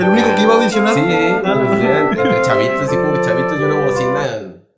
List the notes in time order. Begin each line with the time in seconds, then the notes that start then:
0.00 G3 D4 B4 G5
0.71 A3 C4 A4 F5
1.06 B3 D4
1.42 C4 E4 G4 E5
1.79 B3 D4
2.14 A3 C4 C5 F5
2.49 G3 E5
2.86 F3 A4 D5
3.56 G3 G4 B4
3.93 F4